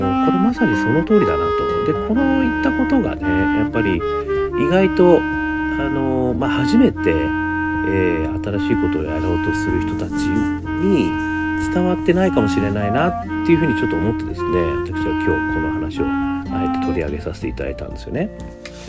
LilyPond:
\new Staff \with { instrumentName = "clarinet" } { \time 4/4 \tempo 4 = 113 c'4 dis'4 gis'2 | dis'2 d'4 dis'8 gis'8 | g'8 f'8 dis'2. | d'4 dis'2. |
d'4 dis'2 d'4 | dis'2. cis'4 | ais4 dis'2 f'4 | dis'2 cis'4 c'4 | }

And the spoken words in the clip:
これまさにその通りだなと。で、この言ったことがね、やっぱり意外と、あの、まあ、初めて、えー、新しいことをやろうとする人たちに伝わってないかもしれないなっていうふうにちょっと思ってですね私は今日この話をあえて取り上げさせていただいたんですよね。